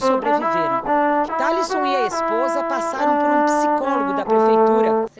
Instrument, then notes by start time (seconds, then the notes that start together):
trombone
0.00 C4
0.24 D4
0.41 E4
0.86 D4
1.28 E4
1.69 F#4
2.11 E4
2.97 D4
3.82 C#4
4.26 A3